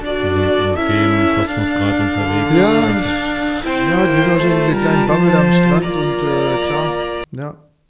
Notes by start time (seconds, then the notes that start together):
0.00 D4 F#4 A4 D5
0.75 C#4 E4 E5
1.46 D4 F5
2.17 D3
2.90 D4
3.62 C4 E4 C5 G5
4.00 A#3
4.37 A3 F4 A5
4.71 G3 A#4
5.07 F3 C5
5.81 A#3 D5 A#5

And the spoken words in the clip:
die sind in dem Kosmos gerade unterwegs. Ja, Alter, ja, die sind wahrscheinlich diese kleinen Bubble da am Strand und äh, klar, ja.